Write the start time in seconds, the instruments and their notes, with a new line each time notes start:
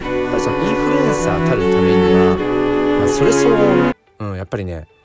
0.00 cello B2, viola D4, violin F#4 B4
0.41 cello C#3
0.79 cello D3
1.20 cello E3
1.57 cello F#3, viola C#4, violin A4
2.36 cello B2, viola D4, violin G#4
3.15 cello C#3, viola C#4, violin F4
3.56 viola B3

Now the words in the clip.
やっぱりそのインフルエンサーたるためにはまあそれ相応の、うん、やっぱりね